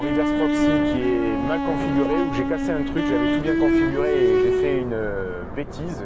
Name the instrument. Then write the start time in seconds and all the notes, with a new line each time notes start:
viola
0.00 D4
1.00 C#4
2.95 D4
3.44 E4
3.93 F#4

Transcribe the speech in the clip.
reverse proxy qui est mal configuré où j'ai cassé un truc, j'avais tout bien configuré et j'ai fait une bêtise,